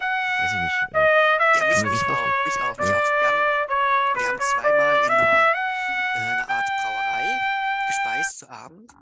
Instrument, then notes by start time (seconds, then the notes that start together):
trumpet
0.00 F#5
0.93 D#5
1.39 E5
1.60 D#5
1.84 C#5
2.78 D5
3.68 C#5
4.15 B4
4.38 C#5
4.63 D5
5.09 E5
5.53 F#5
6.48 G5